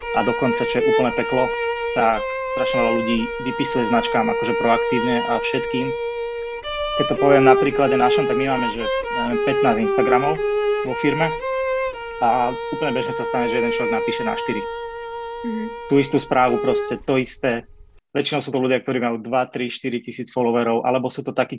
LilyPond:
\new Staff \with { instrumentName = "violin" } { \time 4/4 \tempo 4 = 113 ais'4. a'8 ais'2 | c''2 ais'2~ | ais'1~ | ais'8 d''4 g'4 gis'4. |
ais'8 c''8 ais'8 gis'4 g'4 gis'8~ | gis'8 ais'4 c''4 ais'4.~ | ais'1~ | ais'2. gis'4 | }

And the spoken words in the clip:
A dokonca, čo je úplne peklo, tak strašne veľa ľudí vypisuje značkám akože proaktívne a všetkým. Keď to poviem na príklade našom, tak my máme, že 15 Instagramov vo firme a úplne bežne sa stane, že jeden človek napíše na 4. Mm-hmm. Tú istú správu proste, to isté. Väčšinou sú to ľudia, ktorí majú 2, 3, 4 tisíc followerov, alebo sú to takí,